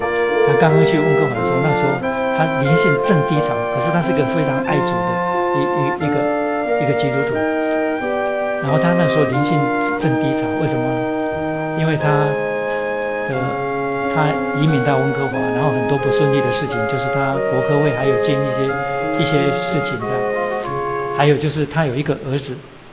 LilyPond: <<
  \new Staff \with { instrumentName = "trumpet" } { \time 4/4 \tempo 4 = 90 d''4 e''4 f''4 g''4 | f''8 g''2~ g''8 a''4~ | a''4 f''2 g''4~ | g''4 dis''4 f''4 g''4~ |
g''2 gis''2 | f''2 fis''4 gis''4~ | gis''4 f''4 dis''2 | f''2 dis''4 cis''4 | }
  \new Staff \with { instrumentName = "horn" } { \time 4/4 f'4 g'4 a'4 c''4~ | c''4 d''4 c''2~ | c''4 d''2 dis''4 | d''4 c''4 ais'2~ |
ais'2 c''2 | gis'2 ais'4 gis'4 | c''4 cis''2 c''4 | cis''2 c''4 gis'4 | }
  \new Staff \with { instrumentName = "trombone" } { \time 4/4 ais2 c'8 d'8 e'4 | f'2 e'4 f'4~ | f'4 a'4 ais'2 | g'2 f'4 dis'4~ |
dis'1 | cis'2. dis'4 | gis'2 ais'4 gis'4~ | gis'2 fis'8 f'16 fis'16 f'4 | }
  \new Staff \with { instrumentName = "tuba" } { \time 4/4 ais8 a8 g4 f4 c'4 | a4 ais4 c'4 f4 | f'4 d'4 ais4 dis'4 | b4 c'4 d'4 dis'4~ |
dis'4 dis4 gis2 | cis4 cis'8 c'8 ais4 c'4 | gis4 cis'4 fis4 gis4 | cis8 dis8 f8 fis8 gis4 cis4 | }
>>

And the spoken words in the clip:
他刚刚去温哥华的时候，那时候他灵性正低潮，可是他是个非常爱主的一一一个。一个基督徒，然后他那时候灵性正低潮，为什么呢？因为他的他移民到温哥华，然后很多不顺利的事情，就是他国科会还有建一些一些事情这样，还有就是他有一个儿子